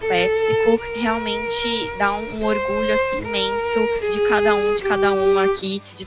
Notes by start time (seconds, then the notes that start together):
0.01 A4
0.77 A#4
2.41 C5
3.24 A#4
4.00 G#4
4.82 G4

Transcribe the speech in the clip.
PepsiCo. Realmente dá um, um orgulho assim imenso de cada um, de cada uma aqui, de